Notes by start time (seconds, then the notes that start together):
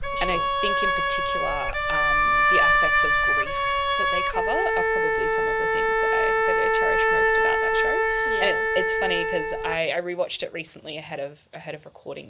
0.02 C#5
1.73 D5
3.45 C#5
4.33 A4